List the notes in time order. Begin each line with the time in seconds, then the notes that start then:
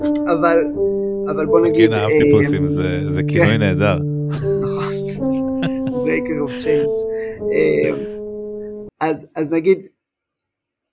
0.00 D4
0.74 G3
1.44 A3
2.19 D3
4.41 G3
5.19 C4
5.91 B3
6.63 A3
7.39 G#3